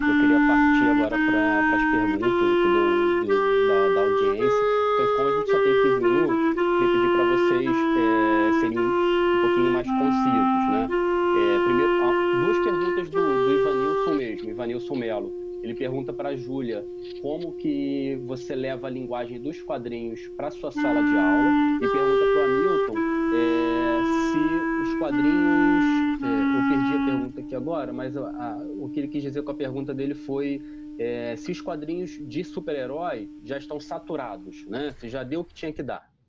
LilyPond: \new Staff \with { instrumentName = "clarinet" } { \time 4/4 \tempo 4 = 55 d'4 dis'4 f'4 g'4 | gis'4 g'8 f'16 e'16 f'4 e'4 | f'4 c'4 f'2 | g'4 f'2.~ |
f'2. d'4 | g'4 e'2 d'4 | cis'4 d'2.~ | d'1 | }